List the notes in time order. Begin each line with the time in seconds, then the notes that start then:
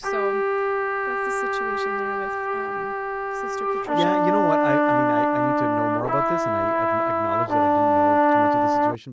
0.03 G4
3.86 D4
6.07 E4
7.49 D4